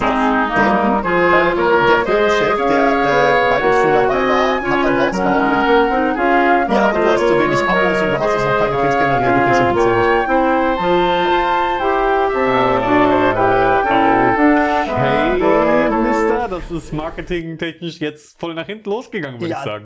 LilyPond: <<
  \new Staff \with { instrumentName = "flute" } { \time 4/4 \tempo 4 = 117 gis'4 ais'4 c''4 cis''4 | dis''4 f''2 fis''4 | gis''2 fis''2 | f''4 dis''4 cis''4 dis''4~ |
dis''4 f''2 g''4~ | g''4 a''2 g''4 | a''2 g''2 | fis''4 e''4 d''4 cis''4 | }
  \new Staff \with { instrumentName = "oboe" } { \time 4/4 dis'2 gis'4 ais'4 | c''4 cis''2. | dis''4 cis''8 b'8 ais'2 | gis'4 ais'8 c''8 cis''2 |
c''4 cis''4 gis'4 cis''4 | c''1 | e''4 d''8 c''8 b'4 a'4~ | a'4 b'4 a'8 gis'8 a'4 | }
  \new Staff \with { instrumentName = "clarinet" } { \time 4/4 c'4 ais4 f'2 | gis'2. fis'4~ | fis'4 f'4 cis'4. dis'8 | f'4 ais8 f'4. ais'4 |
gis'2 f'2 | e'4 f'2 g'4~ | g'4 fis'4 g'4 e'4 | d'4 b4 e'2 | }
  \new Staff \with { instrumentName = "bassoon" } { \time 4/4 gis4 g4 f4 ais4 | gis4 cis'4 b4 ais4 | c'4 cis'4 fis8 gis8 ais8 c'8 | cis'4 g8 a8 ais8 gis8 fis4 |
gis4 cis4 cis'8 c'8 ais4 | c'4 f4 f'4 e'4 | c'4 d'4 e'4 cis'4 | d'4 gis4 e4 a4 | }
>>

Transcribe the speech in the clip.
Was? Denn ähm, der Firmenchef, der äh, bei dem Stream dabei war, hat dann rausgehauen mit, ja, aber du hast zu wenig Abos und du hast uns noch keine Klicks generiert, du kriegst den PC nicht. Äh, okay, Mister. Das ist marketingtechnisch jetzt voll nach hinten losgegangen, würde ja, ich sagen.